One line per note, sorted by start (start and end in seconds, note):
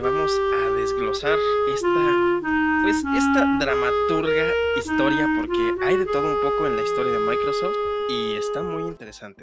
0.01 1.21 G4
1.21 1.81 G#4
1.81 2.41 F4
2.41 3.02 D#4
3.02 3.62 C#4
3.64 4.23 G#4
4.23 4.83 A#4
4.84 5.45 D#4
5.47 5.76 F4
5.76 6.04 F#4
6.04 8.92 G#4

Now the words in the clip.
vamos a desglosar esta, pues esta dramaturga historia porque hay de todo un poco en la historia de Microsoft y está muy interesante.